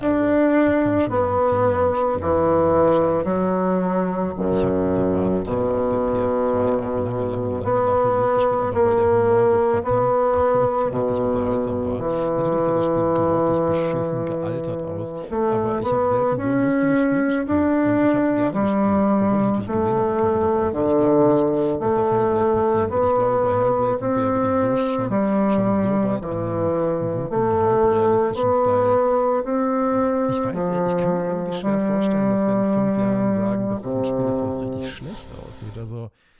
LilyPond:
\new Staff \with { instrumentName = "bassoon" } { \time 4/4 \tempo 4 = 55 d'4 b4 e4 fis4 | fis,4 b,2 b4 | ais4 b4 b,4 e4~ | e2 a8 b8 cis'4 |
d'4 g4 a4 d4 | a4 b4 c'4 g4 | e4 a4 b4 c'4 | f4 g2 c4 | }